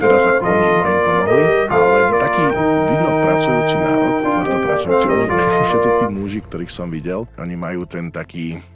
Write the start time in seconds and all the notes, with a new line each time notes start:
0.00 A3 C4 C5 F5
0.40 F3 F4 A4 D#5
0.84 A#3 A#4 D5
1.26 A3 G4 D#5
1.48 G3
1.68 A3 F4 C5 F5
2.08 A#3 A#4 D5
2.49 D#4 G5
2.56 D#3
3.80 D#4
4.23 D4 F4
4.42 C4 G4 D#5
4.65 A#3 D5
4.85 A3 C4 C5 F5
5.08 G3 A#4 D#5
5.28 F3 F4 A4 D5
5.50 D#5
5.68 A#3 A#4 D5